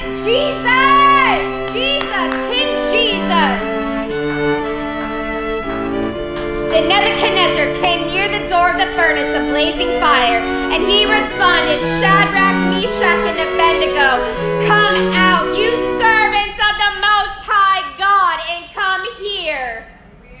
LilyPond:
<<
  \new Staff \with { instrumentName = "violin" } { \time 4/4 \tempo 4 = 117 e''1~ | e''4 d''4 e''2 | fis''4 e''2~ e''8 d''8~ | d''1~ |
d''4 fis''2 f''4 | fis''4 dis''8 e''8 fis''4 gis''4 | fis''4 e''2 dis''4 | cis''2 b'2 | }
  \new Staff \with { instrumentName = "violin" } { \time 4/4 g'1~ | g'2 b'4 a'4~ | a'2. g'4 | f'1~ |
f'4 a'2 b'4 | fis'2 b'2 | ais'4 b'4 cis''4. b'8~ | b'4 ais'4 fis'2 | }
  \new Staff \with { instrumentName = "viola" } { \time 4/4 c'1~ | c'4 d'2 cis'4 | d'2. cis'4 | a1~ |
a4 d'2. | cis'4 b8 cis'8 dis'4 e'8 dis'8 | cis'4 gis'4 fis'4. gis'16 a'16 | gis'4 fis'8 e'8 dis'2 | }
  \new Staff \with { instrumentName = "cello" } { \time 4/4 c1 | c'4 b4 g4 a4 | d4 a2 a,4 | d1~ |
d4 d'2 b4 | ais4 b4 b,4 e4 | fis4 gis4 ais4 b4 | e4 fis4 b,2 | }
>>